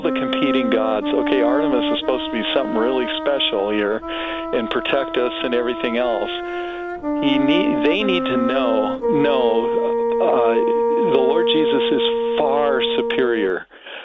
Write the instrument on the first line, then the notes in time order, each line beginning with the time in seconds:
bassoon
0.00 C4
0.99 D4
2.00 D#4
4.00 E4
5.98 F4
7.01 D4
7.98 C4
9.00 A#3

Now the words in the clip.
the competing gods. Okay, Artemis is supposed to be something really special here and protect us and everything else he need they need to know no uh, the Lord Jesus is far superior